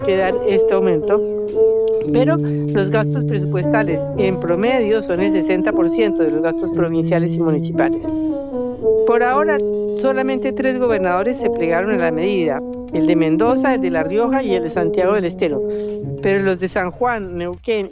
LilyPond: \new Staff \with { instrumentName = "tuba" } { \time 4/4 \tempo 4 = 116 cis'8 b8 a4 gis4 a4 | d2. d'8 cis'8 | b4 cis'4 dis'4 e'4~ | e'4 e2 e'8 dis'8 |
cis'8 b8 a4 gis2~ | gis4 cis'4 ais4 b4~ | b4 dis'4 c'4 cis'8 c'8 | ais8 gis8 fis4 gis4 cis4 | }